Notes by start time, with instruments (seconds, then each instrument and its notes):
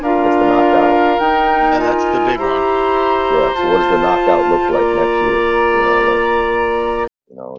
0.00 bassoon D4, clarinet F4, oboe A#4, flute F5
1.19 bassoon D#4, clarinet D#4, flute G5
1.77 clarinet F4, flute G#5
2.34 bassoon E4, clarinet G4, oboe C5, flute A#5
3.54 bassoon F4, clarinet F4, flute A5
4.71 bassoon A#3, oboe D5, flute A#5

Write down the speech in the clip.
I guess the knockout. Yeah, that's the big one. Yeah. So what does the knockout look like next year? You know, like you know.